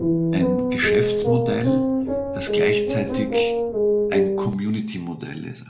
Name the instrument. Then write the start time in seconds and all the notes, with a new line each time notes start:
tuba
0.00 E3
0.40 B3
0.83 G#3
1.24 A#3
1.64 C4
2.07 C#4
2.47 G#3
2.87 C#4
3.09 C4
3.31 A#3
3.72 G#3
4.11 G3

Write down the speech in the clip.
ein Geschäftsmodell, das gleichzeitig ein Community-Modell ist.